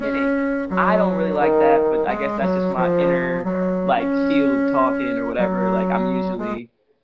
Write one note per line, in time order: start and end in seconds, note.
0.00 0.68 C#4
0.70 1.38 F#3
1.38 2.07 D#3
2.07 2.40 G#3
2.40 2.75 F#3
2.76 3.44 F3
3.44 3.95 F#3
3.95 5.33 C#4
5.38 6.38 F#3
6.38 6.55 G#3